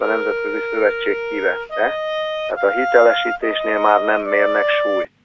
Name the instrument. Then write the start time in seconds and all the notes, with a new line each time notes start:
clarinet
0.00 A#4
1.69 D#5
2.54 F5
3.40 D#5
4.24 D5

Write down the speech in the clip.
a Nemzetközi Szövetség kivette, tehát a hitelesítésnél már nem mérnek súlyt.